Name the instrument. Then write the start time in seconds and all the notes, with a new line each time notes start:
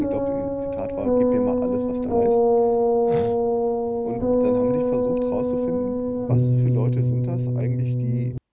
tuba
0.00 C#4
1.03 B3
2.10 A#3
4.20 B3
6.29 B2